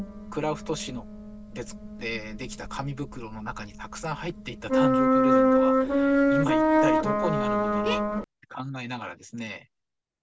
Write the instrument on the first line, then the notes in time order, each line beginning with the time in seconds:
bassoon
0.00 G#3
4.68 C4
5.87 C#4
6.47 D#4
7.03 G#3